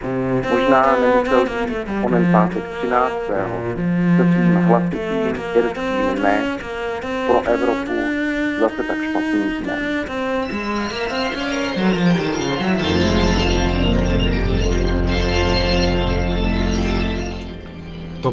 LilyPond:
\new Staff \with { instrumentName = "cello" } { \time 4/4 \tempo 4 = 143 c4 c'4 b4 c'8 ais8 | a8 g8 f4 ais2 | ais,4 f2~ f8. a16~ | a8. ais4 c'4 cis'4 ais16~ |
ais8. c'4 cis'4 d'4~ d'16~ | d'8. dis'2~ dis'16 d'4 | c'4 gis4 ais8 c'8 cis'4 | fis8 f8 dis8 cis8 fis8 dis8 gis4 | }